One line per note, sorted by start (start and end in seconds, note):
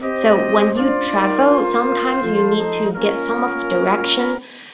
0.00 0.74 C4
0.00 0.73 G4
0.00 1.11 C5
0.00 0.74 D#5
0.75 1.12 D4
0.75 2.58 F4
0.75 1.48 D5
1.12 1.48 D#4
1.12 2.19 A#4
1.48 2.21 F4
1.48 2.93 C5
2.19 2.96 F3
2.19 2.92 A4
2.58 2.95 D#4
2.93 4.39 A#3
2.93 4.39 C#4
2.93 4.39 F4
2.93 4.39 A#4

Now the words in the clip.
So when you travel, sometimes you need to get some of the direction,